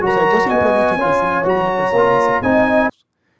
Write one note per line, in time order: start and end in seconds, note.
0.00 0.49 F#3
0.00 0.97 F#4
0.00 0.47 A#4
0.00 0.49 A#5
0.47 0.96 B3
0.47 0.96 D#5
0.47 1.46 G#5
0.96 1.44 C#4
0.96 1.44 F4
0.96 2.44 C#5
1.44 1.92 F#3
1.44 1.92 F#4
1.44 2.42 A#5
1.92 2.40 A#3
1.92 2.43 F4
2.42 2.90 C4
2.42 2.90 D#4
2.42 2.90 D#5
2.42 2.90 G#5